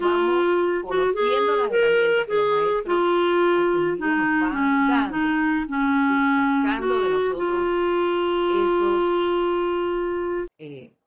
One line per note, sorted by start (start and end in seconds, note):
0.00 0.84 F4
0.88 1.13 F#4
1.13 1.69 G#4
1.69 2.26 A#4
2.27 2.83 G#4
2.86 3.98 F4
3.98 4.51 D#4
4.51 5.07 C#4
5.09 5.66 D#4
5.68 6.78 C#4
6.78 7.35 F#4
7.36 10.47 F4